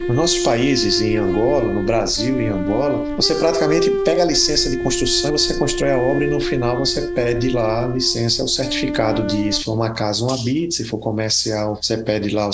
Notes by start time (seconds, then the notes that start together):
0.00 F4
2.16 D4
3.21 G4
4.30 F4
8.58 D4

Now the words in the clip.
Nos nossos países, em Angola, no Brasil e em Angola, você praticamente pega a licença de construção, você constrói a obra e no final você pede lá a licença, o certificado de se for uma casa, um habite, se for comercial, você pede lá o